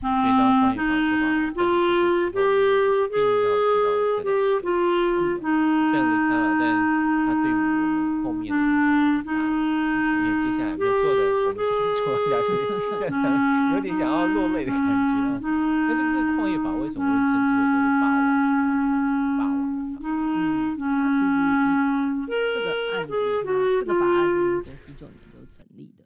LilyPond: \new Staff \with { instrumentName = "clarinet" } { \time 4/4 \tempo 4 = 78 c'4 dis'4 f'4 g'4 | gis'4. g'8 f'4 dis'4~ | dis'2. d'4 | dis'2 g'4 gis'4~ |
gis'4 cis'4 dis'4 cis'4 | dis'2 cis'2~ | cis'2 dis'4 cis'4~ | cis'4 ais'4 gis'8 fis'8 f'4 | }